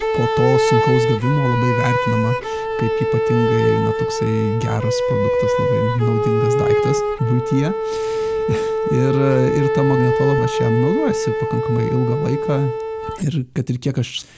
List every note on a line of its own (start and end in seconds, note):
0.00 1.19 A4
1.21 2.41 B4
2.43 4.78 A4
4.78 5.98 B4
5.98 7.17 G#4
7.17 13.17 A4